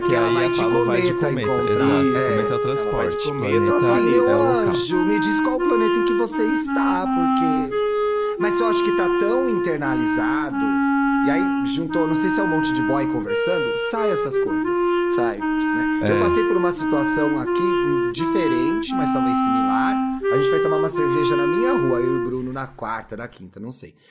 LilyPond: \new Staff \with { instrumentName = "clarinet" } { \time 4/4 \tempo 4 = 86 f'2 gis'2~ | gis'4 f'2 dis'4 | f'4 dis'8 cis'8 c'4 gis'4 | f'2 dis'4 cis'4~ |
cis'4 dis'2 ais'4 | gis'8 g'16 dis'16 f'4 dis'4 f'4 | dis'4 f'4 e'4 c'4~ | c'4 g'4 f'2 | }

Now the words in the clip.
Porque ela aí vai de Paula vai de cometa cometa. encontrar. Exato, É. cometa é o Ela transporte. cometa. planeta Então, assim, Planeta meu é anjo, me diz qual o planeta em que você está, porque. Mas eu acho que tá tão internalizado. E aí juntou, não sei se é um monte de boy conversando, sai essas coisas. Sai. né? É. Eu passei por uma situação aqui diferente, mas talvez similar. A gente vai tomar uma cerveja na minha rua, eu e o Bruno na quarta, na quinta, não sei.